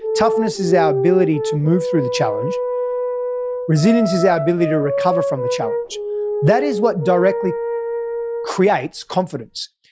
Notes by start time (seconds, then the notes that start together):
0.00 A4
0.54 G4
1.32 A4
1.63 B4
3.75 E5
4.57 D#5
4.82 C#5
5.35 B4
5.59 A#4
5.91 G#4
6.98 A#4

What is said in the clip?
Toughness is our ability to move through the challenge. Resilience is our ability to recover from the challenge. That is what directly creates confidence.